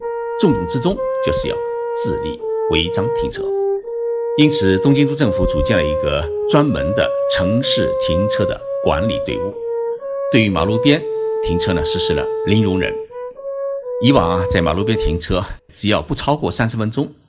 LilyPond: \new Staff \with { instrumentName = "horn" } { \time 4/4 \tempo 4 = 126 ais'2 c''4 ais'4~ | ais'4 a'4 ais'4 g'4 | ais'2. c''4~ | c''4 gis'4 cis''2 |
c''2 cis''4. b'8 | ais'4 cis''4 b'4 a'4~ | a'2.~ a'8 b'8 | cis''4 b'2 a'4 | }